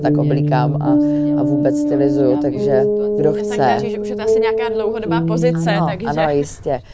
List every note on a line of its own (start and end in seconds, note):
0.00 0.83 D3
0.83 2.52 D4
2.54 4.22 G#3
4.22 5.05 A3
5.05 5.89 E3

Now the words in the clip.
tak oblíkám a, a vůbec stylizuju, takže kdo Já chce. říct, že už je to asi nějaká dlouhodobá pozice, Ano, takže... ano, jistě.